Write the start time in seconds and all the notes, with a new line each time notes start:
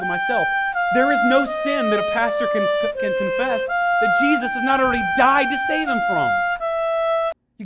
0.00 G5
0.73 F5
1.46 D#5
2.20 D5
2.94 C5
3.67 F5
4.40 G5
5.85 F5
6.59 E5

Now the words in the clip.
to myself. There is no sin that a pastor can, can confess that Jesus has not already died to save him from. You